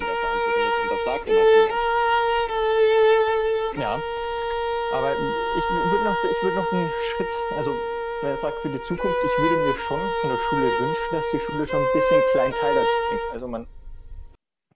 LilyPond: \new Staff \with { instrumentName = "violin" } { \time 4/4 \tempo 4 = 144 ais'2. a'4 | ais'2 a'2~ | a'4 ais'2.~ | ais'1~ |
ais'1~ | ais'4. b'2 ais'8~ | ais'1 | c''2 ais'2 | }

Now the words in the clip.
in der Verantwortung ist. Und das sagt ihm halt niemand. Ja, aber ich würde noch, ich würde noch einen Schritt, also wenn er sagt für die Zukunft, ich würde mir schon von der Schule wünschen, dass die Schule schon ein bisschen kleinen Teil dazu bringt. Also man